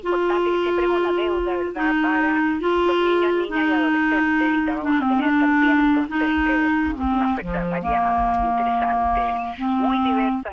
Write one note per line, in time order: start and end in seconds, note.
0.03 1.75 F4
1.75 2.60 D#4
2.60 3.47 F4
3.48 4.79 D#4
4.81 5.00 D4
5.00 5.20 C4
5.20 6.07 D4
6.08 6.94 D#4
6.95 7.38 C4
7.40 7.82 F3
7.82 9.56 A#3
9.57 10.43 C4